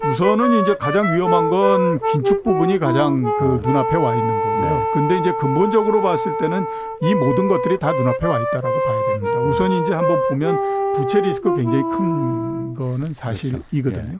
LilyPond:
\new Staff \with { instrumentName = "saxophone" } { \time 4/4 \tempo 4 = 150 a'8 b'8 cis''4 d''8 e''8 a'4 | b'4 a'8 g'8 fis'4 e'4 | gis'4 a'2.~ | a'1~ |
a'4. b'2 c''8~ | c''8 d''4 c''4. ais'4~ | ais'4 c''4 g'2~ | g'8 f'8 e'2. | }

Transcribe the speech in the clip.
우선은 이제 가장 위험한 건 긴축 부분이 가장 그 아. 눈앞에 와 있는 거고요. 네. 근데 이제 근본적으로 봤을 때는 이 모든 것들이 다 눈앞에 와 있다라고 봐야 됩니다. 음. 우선 이제 한번 보면 부채 리스크 굉장히 큰 거는 사실이거든요.